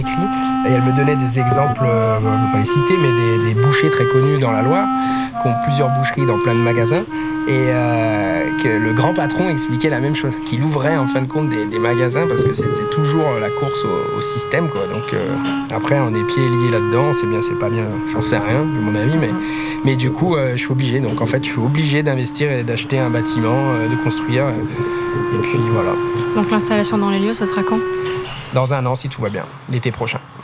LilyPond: \new Staff \with { instrumentName = "clarinet" } { \time 4/4 \tempo 4 = 68 c'4. b8 a8 c'8 f'4 | g'4 c'4 ais4 f'4 | dis'1~ | dis'16 cis'8 dis'8 f'8 g'8 gis'4.~ gis'16~ |
gis'4~ gis'16 cis'8 dis'8 f'4.~ f'16~ | f'16 dis'2. d'8.~ | d'2 dis'2 | f'2. fis'4 | }